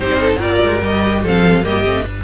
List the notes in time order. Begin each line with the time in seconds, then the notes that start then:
0.00 C4 D#4 G4 C5
0.20 A4
0.38 F4 A#4 D5
0.45 A#3
0.62 G#3
0.82 G3 G4 D#5
1.23 F3 C4 A4 F5
1.63 G3 A#3 G4 D#5
1.84 A3 C4